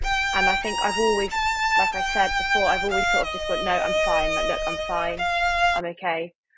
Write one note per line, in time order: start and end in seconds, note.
0.03 0.63 G5
0.63 1.28 A#5
1.30 1.92 A5
1.92 2.89 G5
2.91 3.23 F5
3.23 5.16 D#5
5.18 5.80 F5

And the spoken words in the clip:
and I think I've always like I said before, I've always sort of just gone, no, I'm fine. Like, look, I'm fine. I'm okay.